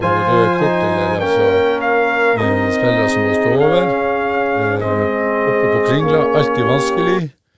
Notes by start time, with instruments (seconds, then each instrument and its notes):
0.00 tuba F3, trombone F4, horn C5, trumpet G#5
0.60 trombone D#4
1.18 tuba A#3, trombone C#4, horn A#4, trumpet G5
1.80 trumpet F5
2.37 tuba C4, trombone D#4, trumpet D#5
3.01 horn G#4
3.58 tuba C#4, trombone C#4, trumpet F5
4.79 tuba G#3, trombone C4, trumpet D#5
5.99 tuba A#3, trombone C#4, trumpet C#5
6.60 horn G4